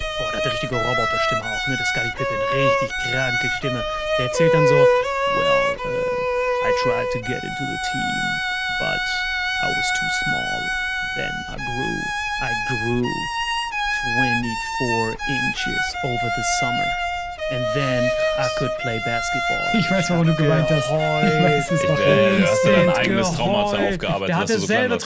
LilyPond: \new Staff \with { instrumentName = "violin" } { \time 4/4 \tempo 4 = 83 dis''4 e''4 fis''4 cis''4 | fis''4 dis''4 b'4 cis''4 | b'2 fis''2~ | fis''1 |
gis''2 ais''4 gis''4 | ais''4 gis''8 fis''8 f''2 | dis''2 f''2 | dis''4 f''4 cis''4 c''4 | }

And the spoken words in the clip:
boah, der hat eine richtige Roboterstimme auch, ne? Der Scottie Pippen, richtig kranke Stimme. Der erzählt dann so, well, uh, I tried to get into the team, but I was too small. Then I grew. I grew 24 inches over the summer. And then I could play basketball. Ich weiß, warum du geweint hast. Ich weiß es noch. wär- du hast da dein Instant eigenes Trauma aufgearbeitet, Der hatte so klein dasselbe warst.